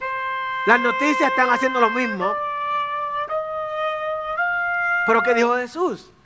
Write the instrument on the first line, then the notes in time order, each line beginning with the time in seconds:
trumpet
0.00 C5
2.19 D5
3.28 D#5
4.36 F5